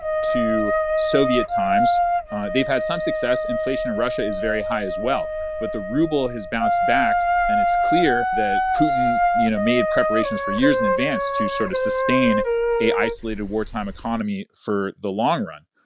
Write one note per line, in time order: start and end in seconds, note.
0.00 1.46 D#5
1.47 2.20 F5
2.20 6.57 D#5
6.57 8.03 F5
8.03 8.76 F#5
8.76 9.49 F5
9.53 10.23 D#5
10.23 10.59 C#5
10.61 10.96 C5
10.96 11.69 C#5
11.72 12.44 C5
12.44 13.17 A#4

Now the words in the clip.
to Soviet times, uh, they've had some success. Inflation in Russia is very high as well, but the ruble has bounced back, and it's clear that Putin, you know, made preparations for years in advance to sort of sustain a isolated wartime economy for the long run.